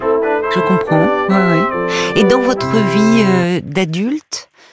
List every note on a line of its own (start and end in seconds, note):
0.00 0.87 A3
0.00 0.22 C4
0.00 0.41 E4
0.00 0.20 A4
0.22 0.43 D4
0.22 0.42 B4
0.42 0.86 E4
0.42 0.86 A4
0.42 0.85 C5
0.86 1.29 B3
0.86 1.28 D4
0.86 1.72 G4
0.86 1.29 D5
1.28 2.14 C4
1.28 1.72 C4
1.28 1.70 E5
1.70 2.16 F3
1.70 2.15 A4
1.70 2.56 D5
2.16 2.59 G3
2.16 2.56 B3
2.16 3.44 G4
2.56 3.44 C3
2.56 3.42 E4
2.56 3.44 C5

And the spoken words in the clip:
Je comprends. Oui, oui. Et dans votre vie d'adulte,